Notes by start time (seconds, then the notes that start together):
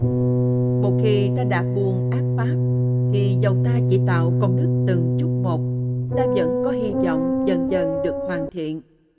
0.00 B2
6.11 B3
6.92 C4
7.68 C#4